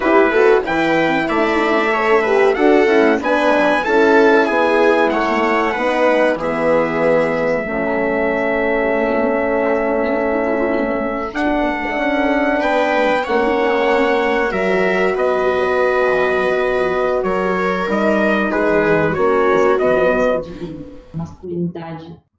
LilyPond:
<<
  \new Staff \with { instrumentName = "trumpet" } { \time 4/4 \tempo 4 = 94 b'4 g''4 e''2 | fis''4 gis''4 a''4 gis''4 | fis''2 e''2~ | e''1~ |
e''4.~ e''16 fis''2 g''16~ | g''8. fis''2 e''4 dis''16~ | dis''2. cis''4 | dis''4 b'4 cis''4 dis''4 | }
  \new Staff \with { instrumentName = "viola" } { \time 4/4 g'8 a'8 b'4 d''4 cis''8 b'8 | a'4 b'4 a'4 gis'4 | cis''4 b'4 gis'2 | a'1~ |
a'2.~ a'8. b'16~ | b'8. cis''2 ais'4 b'16~ | b'2. ais'4~ | ais'4 gis'4 fis'2 | }
  \new Staff \with { instrumentName = "horn" } { \time 4/4 e'8 fis'8 e'2 a'8 g'8 | fis'8 e'8 d'4 e'2~ | e'4 dis'4 b2 | cis'1~ |
cis'4.~ cis'16 d'2~ d'16~ | d'8. cis'2 fis'4~ fis'16~ | fis'1 | dis'2 cis'4 b4 | }
  \new Staff \with { instrumentName = "bassoon" } { \time 4/4 e'4 e4 a2 | d'8 cis'8 b4 cis'4 b4 | a4 b4 e2 | a1~ |
a4.~ a16 d'4 cis'4 b16~ | b8. ais2 fis4 b16~ | b2. fis4 | g4 gis4 ais4 b4 | }
>>